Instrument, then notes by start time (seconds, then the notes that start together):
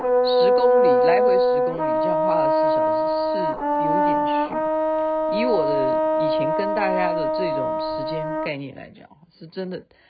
trombone
0.00 B3
1.77 D#4
3.59 D4
4.51 D#4